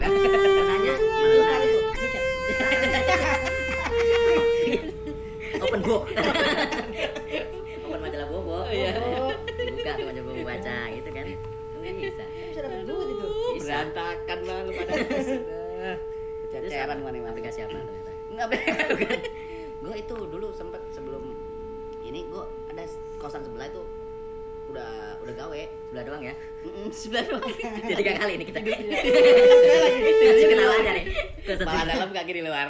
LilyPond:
\new Staff \with { instrumentName = "violin" } { \time 4/4 \tempo 4 = 62 g'4 a'4 c''2 | ais'4 a'2.~ | a'1~ | a'1~ |
a'1~ | a'1~ | a'1~ | a'2 b'4 a'4 | }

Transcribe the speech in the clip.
Gue nanya Lu malah lu nanya. itu, micet. open book. Open majalah bobo. Iya. buka tuh majalah bobo baca gitu kan. Nggak bisa. bisa. Dapat duit itu. Bisa. berantakan lah lu pada. Sudah. Ceceran apa? mana mana aplikasi apa ternyata? Enggak gue itu dulu sempet sebelum ini gue ada kosan sebelah itu udah udah gawe sebelah doang ya. Mm-mm, sebelah doang. Jadi tiga kali ini kita. Coba lagi. kenal aja nih Kepala dalam kaki di luar.